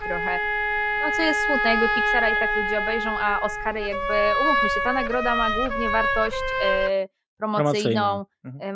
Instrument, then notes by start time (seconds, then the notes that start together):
oboe
0.00 G#4
3.91 C#5
5.10 D#5
5.69 C#5
6.31 C5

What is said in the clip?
trochę. No co jest smutne, jakby Pixara i tak ludzie obejrzą, a Oscary jakby, umówmy się, ta nagroda ma głównie wartość e, promocyjną, mhm.